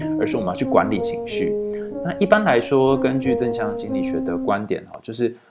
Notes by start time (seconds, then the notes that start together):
0.00 D#4
0.31 C#4
0.63 C4
0.97 A#3
1.29 G#3
1.91 C#4
2.91 C4
3.24 A#3
3.87 C4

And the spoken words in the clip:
而是我们要去管理情绪。那一般来说，根据正向心理学的观点哦，就是。